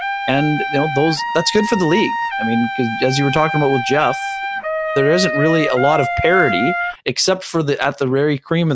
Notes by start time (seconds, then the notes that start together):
0.00 G5
1.16 A#5
2.31 G5
4.62 D#5
5.76 F5